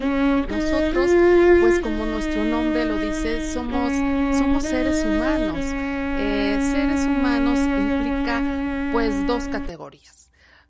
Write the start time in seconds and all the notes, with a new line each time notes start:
0.00 C#4
0.50 D#4
0.93 F4
1.82 D#4
3.70 C#4
4.63 D#4
5.53 C#4